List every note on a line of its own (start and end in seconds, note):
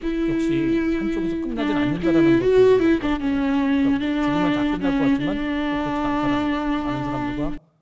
0.02 1.57 E4
1.57 1.97 D4
2.02 2.41 E4
2.41 2.79 F#4
2.79 2.99 E4
3.01 3.20 D4
3.20 4.00 C#4
4.00 4.80 D4
4.80 5.19 C#4
5.19 7.57 D4